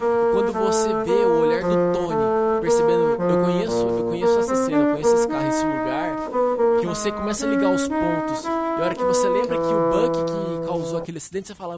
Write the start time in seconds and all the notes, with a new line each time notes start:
0.00 A#3
0.53 A3
1.06 A#3
1.61 F3
2.08 A3
2.65 A#3
3.17 F3
3.64 A#2
4.20 A#3
4.46 C4
4.70 D4
5.01 A#3
5.27 D#4
6.31 B3
6.56 A#3
6.85 G#3
7.38 C#4
7.89 D#4
8.43 E4
8.96 B3
9.47 E3